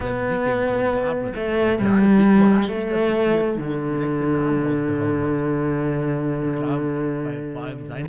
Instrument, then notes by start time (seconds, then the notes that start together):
cello
0.00 B3
1.35 A3
1.78 G3
2.68 A3
3.57 D3